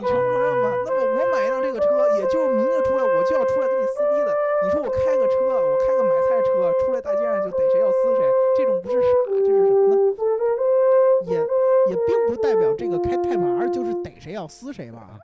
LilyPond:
\new Staff \with { instrumentName = "horn" } { \time 4/4 \tempo 4 = 136 b'2 c''2 | d''4 c''2.~ | c''4 d''2 c''4~ | c''1 |
d''4 c''2. | b'4 g'2 a'8 ais'8 | c''4. ais'8 c''4 ais'4 | a'4 f'2. | }